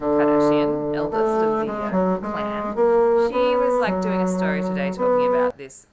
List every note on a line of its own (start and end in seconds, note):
0.00 1.10 D3
1.10 1.65 A3
1.66 1.91 G#3
1.91 2.18 F#3
2.21 2.75 G#3
2.75 3.30 A#3
3.31 3.86 B3
3.86 4.96 F#3
4.96 5.50 B3